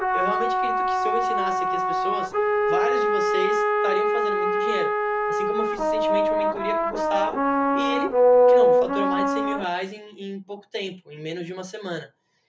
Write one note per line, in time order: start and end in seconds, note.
0.00 2.31 F#4
2.33 5.78 G#4
5.78 6.55 D#4
6.55 6.93 E4
6.94 7.32 D#4
7.34 8.10 C#4
8.10 8.86 B3
8.86 9.63 C#4